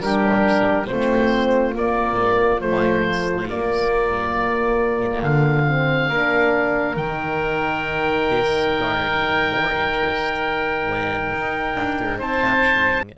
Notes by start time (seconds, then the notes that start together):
0.00 G3 D4 G4 A#4
0.86 A3 C4 F4 C5
1.73 A#3 D5
2.60 F3 A3 C5
3.48 A#3 D5
5.22 D3 F5
5.67 C4
6.08 A#3 D4 A#4
6.96 D#3 D#4 G5
11.32 D#4
11.74 D4
12.18 C4 C5 A5